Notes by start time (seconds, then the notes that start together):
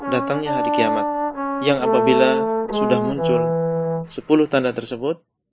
0.00 C#4
0.44 D4
1.33 C#4
1.79 A3
2.70 G#3
3.15 E3